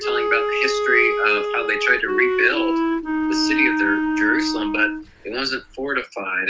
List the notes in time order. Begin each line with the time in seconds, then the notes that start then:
0.00 G#4
2.04 F#4
2.50 E4
3.01 D#4